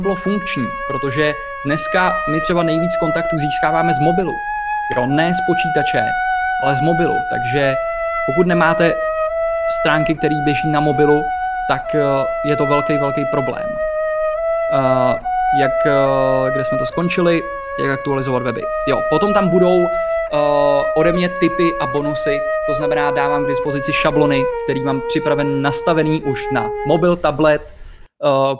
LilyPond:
\new Staff \with { instrumentName = "flute" } { \time 4/4 \tempo 4 = 71 cis''2 dis''4 e''4 | fis''4 gis''4 fis''2~ | fis''4 e''4 dis''4 e''4 | fis''2 e''2 |
dis''4 e''4 fis''8 e''8 dis''4 | cis''2 dis''4 e''4 | dis''4 cis''4 dis''4 b'4 | cis''8 b'8 ais'2 gis'4 | }